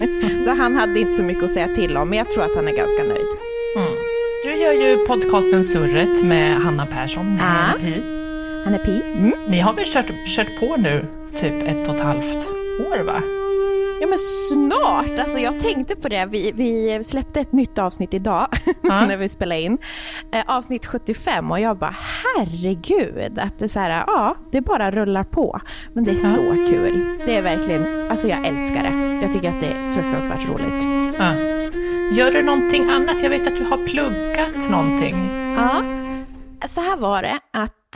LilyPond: \new Staff \with { instrumentName = "viola" } { \time 4/4 \tempo 4 = 53 f'2 gis'4 ais'4 | gis'8 fis'8 f'4 dis'2~ | dis'2 d'4 g'4~ | g'4 d'4 dis'2~ |
dis'1~ | dis'2. f'4 | dis'4 cis'4 c'4 cis'8 dis'8 | f'2 dis'8 cis'8 c'4 | }